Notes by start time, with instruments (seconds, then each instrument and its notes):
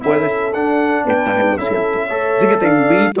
0.00 tuba C#4, trombone E4, horn A4, trumpet E5
0.53 tuba D4, trombone D4, trumpet F#5
1.04 tuba B3, horn B4, trumpet G5
1.57 tuba C#4, trombone E4, horn A4, trumpet E5
2.07 tuba A3, trombone A4, horn C#5
2.60 tuba D4, horn D5, trumpet F5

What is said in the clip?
puedes, estás en lo cierto. Así que te invito